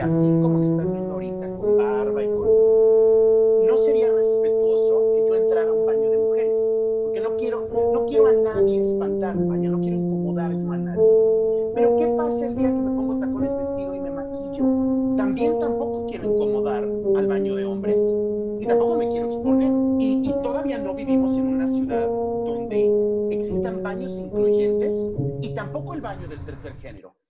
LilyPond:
\new Staff \with { instrumentName = "tuba" } { \time 4/4 \tempo 4 = 74 e4 fis4 gis4 a4~ | a1~ | a4. ais8 a8 g4 f8~ | f4. a4 ais4 c'8~ |
c'8 cis'4. c'4 ais4 | gis4 g4 gis4 ais4 | c'4 cis'4 c'4 ais4 | gis4 fis4 gis4 cis4 | }